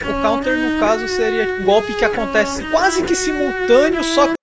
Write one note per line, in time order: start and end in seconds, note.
0.03 0.42 C#4
0.42 0.86 D#4
0.87 1.70 F#4
1.70 2.14 G#4
2.16 2.60 C#4
2.60 2.81 D#4
2.81 3.02 E4
3.07 3.92 F#4
3.92 4.35 E4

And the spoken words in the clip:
O counter, no caso, seria um golpe que acontece quase que simultâneo, só